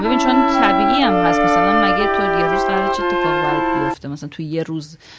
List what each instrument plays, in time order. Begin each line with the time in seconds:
0.00 bassoon C#4, clarinet E4, oboe E5, flute A5
0.53 flute G5
0.99 bassoon D4, clarinet A4, oboe D5, flute F5
1.97 bassoon E4, clarinet G4, flute G5
2.51 oboe C5
2.97 bassoon F4, clarinet F4, flute A5
3.45 clarinet E4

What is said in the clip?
ببین چون طبیعی هم هست. مثلا مگه تو یه روز قراره چه اتفاق برات بیفته؟ مثلا تو یه روز.